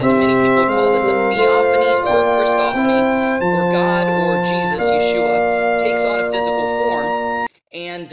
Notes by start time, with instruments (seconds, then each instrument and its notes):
0.00 tuba C4, trombone C4, horn G4, trumpet E5
0.67 tuba G#3, horn G#4, trumpet F5
1.01 tuba G3, horn A#4
1.35 tuba A3, trombone F4, horn C5
2.03 tuba A#3, horn D5, trumpet G5
2.74 tuba C4, trombone E4, horn C5
3.40 tuba F3, trombone F4, trumpet A5
4.77 tuba A#3, horn D5, trumpet F5
6.32 trumpet A#5